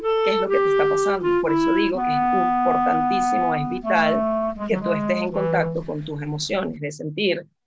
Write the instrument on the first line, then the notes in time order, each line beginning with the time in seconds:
clarinet
0.00 A4
0.47 G4
1.20 F4
1.44 E4
1.93 B3
3.82 A3
4.55 G#3
4.70 F#3
4.79 G#3
5.28 E3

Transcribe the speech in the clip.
qué es lo que te está pasando. Por eso digo que es importantísimo, es vital que tú estés en contacto con tus emociones, de sentir,